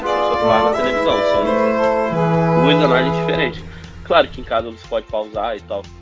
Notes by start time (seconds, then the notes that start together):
0.00 B3 F4 G#4 D5
0.40 A3 A4
0.72 G#3 E4 B4 E5
1.09 D5
1.43 A3 C5
1.74 A4
2.10 E3 G#4 B4